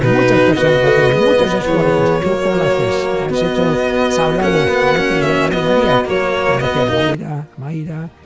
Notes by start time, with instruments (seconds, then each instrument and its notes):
0.00 tuba B2, cello D#4, horn F#4, violin B4
0.52 tuba B3, cello F#4, horn B4, violin D#5
0.83 tuba A3
1.08 tuba G#3, cello B3
1.38 tuba F#3
1.65 tuba E3, horn G#4, violin C#5
2.20 tuba F#3, cello A#3, horn F#4
3.28 tuba B3, cello B3, violin D#5
4.41 tuba A#3, cello C#4, violin F#5
4.67 cello B3
4.97 cello C#4
5.21 violin E5
5.51 tuba B3, cello B3, violin D#5
6.05 tuba F#3, cello A#3, violin C#5
6.60 cello B3, tuba B3, violin D#5
6.87 tuba A#3, cello D#4